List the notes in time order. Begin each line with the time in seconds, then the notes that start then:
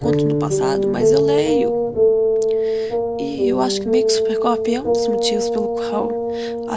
0.01 D3
0.48 G3
0.99 A3
1.45 A#3
1.95 A3
2.90 A#3
3.37 G3
3.85 A3
4.84 A#3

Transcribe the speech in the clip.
quanto no passado, mas eu leio. E eu acho que meio que Supercorp é um dos motivos pelo qual a